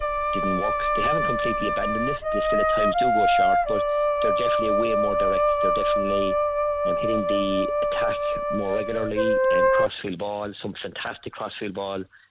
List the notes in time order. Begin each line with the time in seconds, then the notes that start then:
0.00 D5
2.21 D#5
2.92 F5
3.65 D5
9.15 C5